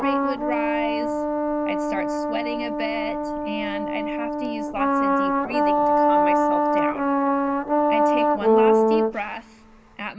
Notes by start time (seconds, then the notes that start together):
0.00 C#4
0.37 D4
4.75 C#4
5.49 D4
6.95 C#4
7.66 D4
8.39 A3